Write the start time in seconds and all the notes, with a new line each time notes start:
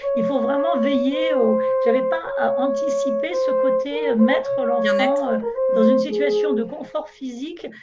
0.00 C#5
1.11 C5
2.23 C#5
3.30 C5
3.91 A#4
4.17 C5
4.42 C#5
5.25 C5
5.42 A#4
5.54 C5
6.08 G#4